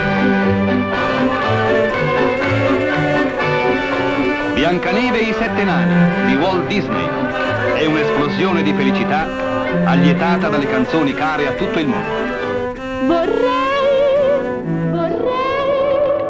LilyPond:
\new Staff \with { instrumentName = "cello" } { \time 4/4 \tempo 4 = 127 g2 c'4 a4 | b4 cis'4 d'4 b4 | cis'4 d'4 b4 a8 g8 | f4 g8 c2 c'8 |
b8 a4 g2 c'8~ | c'8 f4 fis8 gis8 a8 b8 cis'8 | b8 a8 gis8 a8 b4 c'4 | cis'4 ais4 b4 e4 | }